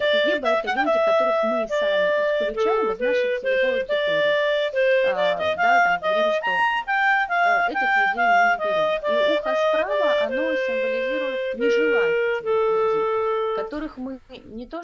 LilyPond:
\new Staff \with { instrumentName = "clarinet" } { \time 4/4 \tempo 4 = 140 d''4 e''8 fis''16 g''16 e''2 | d''2 a'4 b'4 | c''4 d''2 c''4 | d''8 dis''8 f''4 dis''4 ais''4 |
g''4 f''4 g''4 f''4 | dis''4 d''4 dis''4 d''4 | c''2. ais'4~ | ais'4 a'2. | }